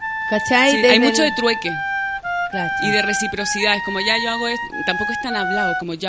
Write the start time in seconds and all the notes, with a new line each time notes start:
0.00 A5
1.64 G5
2.22 F5
2.50 G5
3.35 G#5
3.59 A#5
4.70 G#5
5.27 F#5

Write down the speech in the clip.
¿Cachai? Sí, Desde hay mucho el- de trueque. Claro. Y de reciprocidad, es como ya yo hago esto, tampoco es tan hablado, como yo